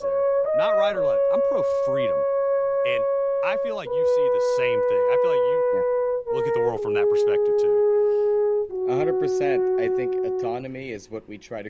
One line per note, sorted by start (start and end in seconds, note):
0.00 0.44 C#5
0.44 0.93 D#5
0.93 3.84 C#5
3.85 6.26 B4
6.26 6.74 A#4
6.75 8.69 G#4
8.69 10.63 F#4